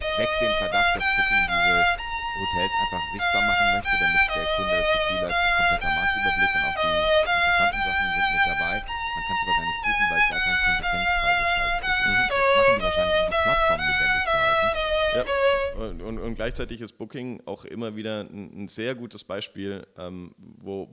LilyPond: \new Staff \with { instrumentName = "violin" } { \time 4/4 \tempo 4 = 122 dis''4. f''8 g''4 f''4 | ais''2~ ais''8 f''4~ f''16 g''16~ | g''8. dis''2 f''4 g''16~ | g''4.~ g''16 dis''4 f''4 g''16~ |
g''2 ais''2 | gis''4 fis''4 f''2 | fis''4 cis''4 dis''4 e''4 | fis''4 e''4 dis''4 cis''4 | }